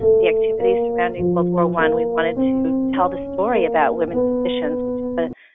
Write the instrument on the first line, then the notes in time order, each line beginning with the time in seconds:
tuba
0.00 A3
0.59 A#3
1.18 F3
1.78 A#3
2.36 C4
2.94 C#4
3.52 A#3
4.13 B3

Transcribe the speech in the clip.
the activities surrounding World War One, we wanted to tell the story about women physicians, which is a